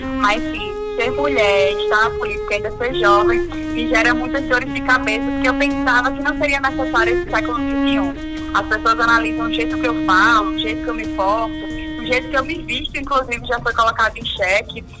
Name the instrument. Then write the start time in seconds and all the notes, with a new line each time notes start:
viola
0.00 C4
0.30 D#4
0.56 G#4
2.90 F4
3.48 D#4
4.64 C#4
6.67 D#4
6.95 F4
7.28 D#4
7.55 C#4
8.16 D#4